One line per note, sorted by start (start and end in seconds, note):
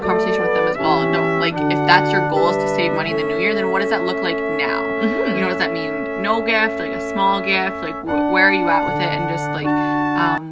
0.00 0.79 F#3
0.00 0.38 A3
0.00 0.74 A4
0.00 0.74 D5
0.40 0.76 B3
0.74 1.55 E3
0.74 1.50 C#4
0.74 1.51 G4
0.74 1.51 E5
1.50 2.31 D3
1.50 3.04 D4
1.50 2.31 F#4
1.50 2.32 F#5
2.31 3.08 G3
2.31 3.07 B4
2.31 8.07 E5
3.07 8.08 A3
3.07 8.06 C#4
3.07 10.38 A4
8.06 9.60 D4
8.06 8.86 D4
8.06 9.61 F#5
8.86 9.61 D3
9.61 10.38 D4
9.61 10.38 F#4
9.61 10.38 A5